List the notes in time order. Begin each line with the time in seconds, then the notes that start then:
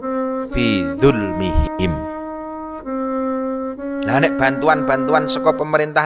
0.00 C4
0.49 C#4
0.96 D#4
2.83 C4
3.76 C#4
4.67 C4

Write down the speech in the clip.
fi dzulmihim. Nah nek bantuan-bantuan saka pemerintah